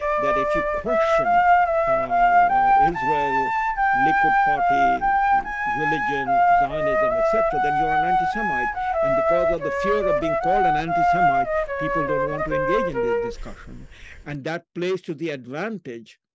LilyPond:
\new Staff \with { instrumentName = "flute" } { \time 4/4 \tempo 4 = 144 d''2 e''4 f''4 | e''4 f''4 g''4 a''4~ | a''4 g''2 f''4 | g''4 gis''2 f''4 |
dis''4 e''4 fis''2 | gis''4 fis''8 e''4. cis''4 | d''8 e''8 fis''4 f''4. dis''8 | cis''4 c''8 cis''16 dis''16 c''4 ais'4 | }